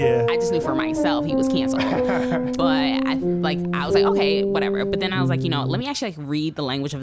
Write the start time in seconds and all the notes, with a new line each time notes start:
0.00 A#3
0.63 D#4
0.96 D4
1.28 C4
1.95 B3
2.58 C4
3.21 F3
3.89 G3
5.14 C3